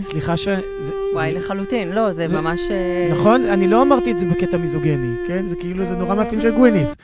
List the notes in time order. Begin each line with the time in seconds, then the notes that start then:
0.02 G4
2.29 F4
5.78 A#3
6.36 D4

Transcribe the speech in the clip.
סליחה ש... זה, וואי, זה... לחלוטין, לא, זה, זה ממש... אה... נכון? אני לא אמרתי את זה בקטע מיזוגני, כן? זה כאילו, זה נורא מאפיין של גווינית.